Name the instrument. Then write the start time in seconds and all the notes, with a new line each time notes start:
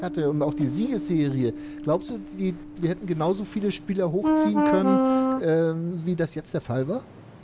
saxophone
0.00 D4
4.20 D#4
4.52 D4
4.81 C4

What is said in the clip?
hatte und auch die Siegesserie, glaubst du, die, wir hätten genauso viele Spieler hochziehen können, äh, wie das jetzt der Fall war?